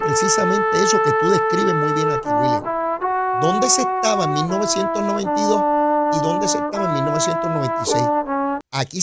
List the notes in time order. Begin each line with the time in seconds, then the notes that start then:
0.00 A4
2.24 D4
2.64 E4
3.00 F#4
4.48 E4
5.23 D4
6.75 E4
7.89 D4
8.25 C#4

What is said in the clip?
precisamente eso que tú describes muy bien aquí, William. ¿Dónde se estaba en 1992 y dónde se estaba en 1996? Aquí